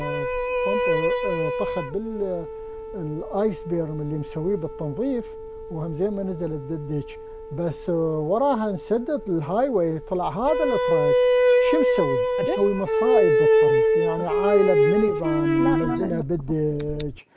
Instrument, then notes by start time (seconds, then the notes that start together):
violin
0.00 B4
1.89 A4
10.46 B4
12.84 A4
14.26 G#4
15.22 E4